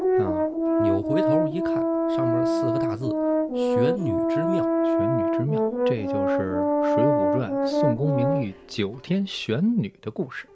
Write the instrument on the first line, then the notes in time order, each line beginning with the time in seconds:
horn
0.00 F#4
0.25 D#4
0.51 E4
1.01 D#4
1.50 E4
3.00 D#4
3.48 B3
3.98 E4
5.47 A3
5.70 B3
5.96 C#4
6.45 D4
7.46 C#4
7.70 D4
7.96 C#4